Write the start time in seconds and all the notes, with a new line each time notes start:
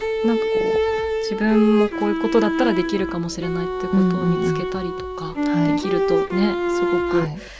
0.00 A4
1.48 G#4
1.91 E4
3.41 F#4
5.34 D4
5.82 G4
6.30 F4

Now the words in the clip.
なんかこう自分もこういうことだったらできるかもしれないっていうことを見つけたりとかはい。できるとねすごくはい。